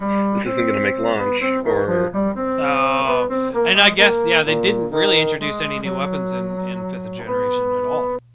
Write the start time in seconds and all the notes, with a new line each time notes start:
0.00 G3
0.45 C4
1.17 B3
1.40 C4
1.63 D#3
1.86 F3
2.13 G3
2.34 C4
3.05 B3
3.28 C4
3.53 A#3
3.73 G#3
3.97 A#3
4.45 A#2
4.90 D#3
5.40 G#3
5.83 F#3
7.25 B3